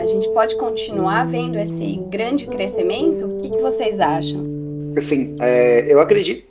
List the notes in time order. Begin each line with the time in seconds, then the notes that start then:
0.00 A3
0.91 E3
1.94 F#3
2.47 B3
2.72 A3
2.98 G3
3.49 A3
4.00 D3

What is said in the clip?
a gente pode continuar vendo esse grande crescimento? O que, que vocês acham? Assim, é, eu acredito